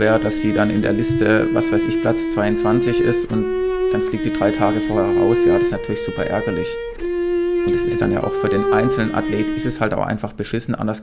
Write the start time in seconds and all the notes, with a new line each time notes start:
0.00 D#4
0.81 E4
2.43 F4
3.30 F#4
4.12 D#4
4.92 F4
5.73 A#4
7.00 F4
8.20 G4
9.01 D#4